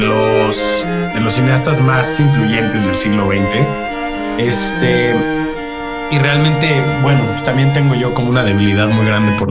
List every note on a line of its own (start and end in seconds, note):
0.00 0.27 C4
0.00 1.10 D#4
0.00 0.55 G4
0.00 0.56 D#5
0.31 0.54 A#3
0.54 0.81 G#3
0.54 0.83 C5
0.54 1.67 F5
0.83 1.11 F3
0.83 1.07 G#4
1.07 1.66 A#3
1.07 1.67 D4
1.07 2.74 A#4
1.67 2.24 D#3
1.67 3.89 D#4
1.67 3.33 G5
2.24 2.49 D#4
2.49 2.77 D4
2.77 3.03 C4
2.77 3.89 C5
3.03 3.31 A#3
3.32 3.86 G#3
3.32 4.45 F5
3.86 4.13 A#3
3.86 4.45 D4
3.86 8.88 A#4
4.16 4.43 G#3
4.44 4.72 G3
4.44 5.56 D#4
4.44 5.55 G5
4.73 5.01 F3
5.02 5.54 D#3
5.54 8.31 A#3
5.54 8.34 D4
5.54 8.31 F5
8.31 9.43 D#4
8.31 8.85 G5
8.85 9.43 B4
8.85 9.41 G#5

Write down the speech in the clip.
los, de los cineastas más influyentes del siglo XX. Este, y realmente, bueno, pues también tengo yo como una debilidad muy grande por